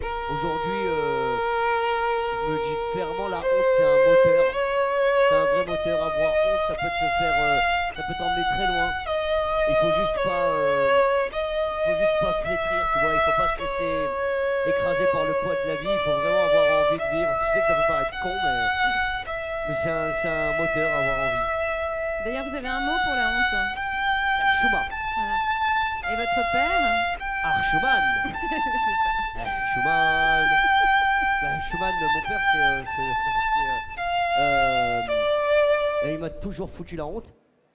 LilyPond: \new Staff \with { instrumentName = "violin" } { \time 4/4 \tempo 4 = 53 ais'2. c''4 | cis''4 dis''4 f''4 fis''4 | dis''4 cis''4 dis''4 e''4 | cis''2 d''4 e''4 |
fis''4 e''2. | fis''4 g''4 a''4 f''4 | g''4 a''4 g''2 | a''8 g''8 a''4 f''4 d''4 | }